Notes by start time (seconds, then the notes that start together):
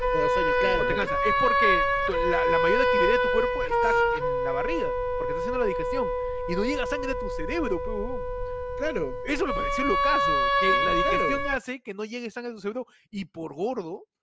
0.00 B4
1.05 C#5
2.11 B4
3.69 A#4
4.20 B4
9.46 C#5